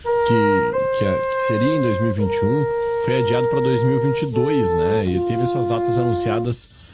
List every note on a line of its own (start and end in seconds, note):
0.04 0.72 A#4
0.72 2.17 C5
2.18 4.33 A#4
4.33 5.05 A4
5.05 6.50 F4